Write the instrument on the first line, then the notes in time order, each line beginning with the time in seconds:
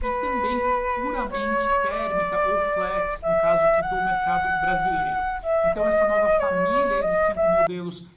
flute
0.01 B4
1.30 C#5
1.90 D5
3.22 E5
3.82 F#5
5.43 E5
5.75 D#5
6.39 C#5
7.01 D#5
7.35 E5